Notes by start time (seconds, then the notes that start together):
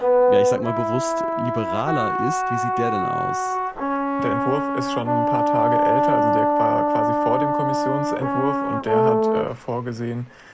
0.00 B3
0.62 E4
1.85 F#4
3.79 C#4
5.04 D4
8.22 C#4
8.84 A3